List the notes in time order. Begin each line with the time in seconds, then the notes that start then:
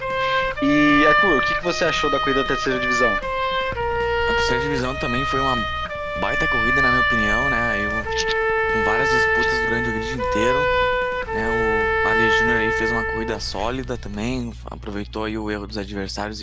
0.00 C5
0.56 D5
1.61 D#5
2.68 D5
3.21 C5
3.75 A#4
4.83 D#5
5.89 D5
8.05 A4
10.17 B4
11.26 A4